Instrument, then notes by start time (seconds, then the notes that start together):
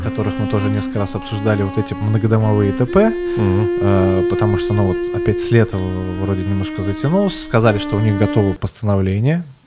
viola
0.00 C4
0.95 C#4
2.41 C4
2.87 F4
5.71 D#4
7.64 D4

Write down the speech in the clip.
которых мы тоже несколько раз обсуждали, вот эти многодомовые ТП, угу. потому что, ну вот, опять с лета вроде немножко затянулось. Сказали, что у них готово постановление,